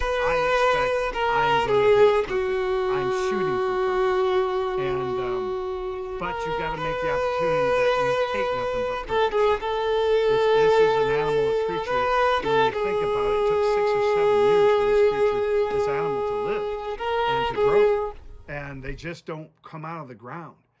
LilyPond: \new Staff \with { instrumentName = "violin" } { \time 4/4 \tempo 4 = 106 b'2 ais'4 gis'4 | fis'1~ | fis'2. ais'4 | b'1 |
a'8 gis'8 a'2.~ | a'4 b'4 a'8 gis'4.~ | gis'1~ | gis'2 ais'4 gis'4 | }